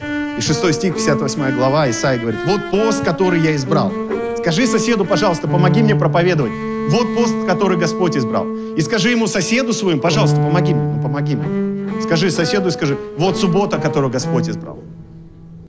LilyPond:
\new Staff \with { instrumentName = "double bass" } { \time 4/4 \tempo 4 = 131 d'4 ais4 a4 d'4 | e'4 f'4 cis'4 d'4 | g8 a8 ais4 a4 d'4 | d2 a2~ |
a1~ | a2 d2~ | d4 g4 a4 b4 | gis4 a4 dis4 e4 | }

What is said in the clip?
И 6 стих, 58 глава, Исаия говорит, вот пост, который я избрал. Скажи соседу, пожалуйста, помоги мне проповедовать. Вот пост, который Господь избрал. И скажи ему соседу своему, пожалуйста, помоги мне. Ну, помоги мне. Скажи соседу и скажи, вот суббота, которую Господь избрал.